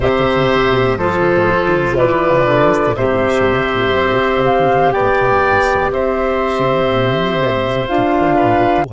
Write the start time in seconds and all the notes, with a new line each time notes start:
0.00 C3 G4 C5 E5
0.96 F3 F4 A4 C5
1.97 E3 B4 D5
2.44 D3
2.95 C3 G4 C5 E5
3.92 C4
4.44 F5
4.91 B3 D5 G5
5.91 C4 C5 E5
7.87 D4 F4 F5
8.35 B4